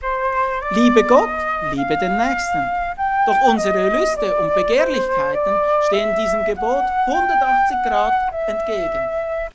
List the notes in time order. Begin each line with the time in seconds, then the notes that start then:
0.02 C5
0.60 D5
1.15 D#5
1.76 F5
2.97 G5
3.56 D#5
4.16 D5
4.76 C5
5.33 D5
5.92 E5
6.55 F#5
7.13 G5
7.70 F#5
8.31 E5